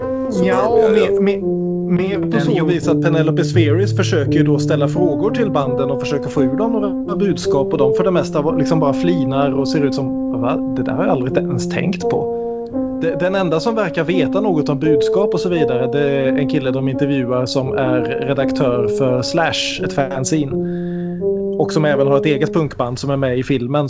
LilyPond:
\new Staff \with { instrumentName = "tuba" } { \time 4/4 \tempo 4 = 85 c'8 b8 a8 g8 f4 e4 | d4 a,4 d4 d'8 c'8 | b4 c'4 f8 g8 a8 f8 | c'1 |
f4 ais4 c'8 cis'4. | c'4 a4 ais4 c'4 | cis'4 gis16 dis'16 ais8 c'8 gis8 cis'4 | fis4 f4 g4 gis4 | }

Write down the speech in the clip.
Ja, mer, mer, mer på så vis att Penelope Spheris försöker ju då ställa frågor till banden och försöka få ur dem några budskap och de för det mesta liksom bara flinar och ser ut som Va? det där har jag aldrig ens tänkt på. Den enda som verkar veta något om budskap och så vidare det är en kille de intervjuar som är redaktör för Slash, ett fanzine. Och som även har ett eget punkband som är med i filmen